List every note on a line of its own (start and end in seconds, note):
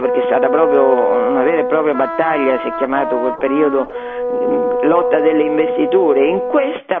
0.01 1.93 B3
1.93 2.89 E4
2.90 3.38 D#4
3.41 3.89 C#4
3.90 6.79 B3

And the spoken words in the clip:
perché è stata proprio una vera e propria battaglia, si è chiamato quel periodo mm, lotta delle investiture, in questa